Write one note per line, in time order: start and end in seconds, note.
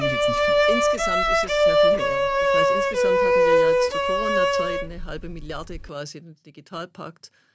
0.00 0.97 D5
0.97 1.46 E5
1.47 1.96 D5
1.98 2.93 C#5
2.93 3.90 B4
3.90 4.87 C#5